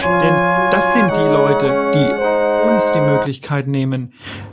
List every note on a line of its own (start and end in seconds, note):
0.00 0.55 F3
0.00 1.09 F4
0.00 2.17 C#5
0.00 1.08 G#5
0.55 1.09 F#3
1.08 3.27 G#3
1.08 1.64 D#4
1.08 3.26 F#5
1.66 2.20 C#4
2.17 3.26 C5
2.23 3.27 D#4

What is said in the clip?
denn das sind die Leute, die uns die Möglichkeit nehmen,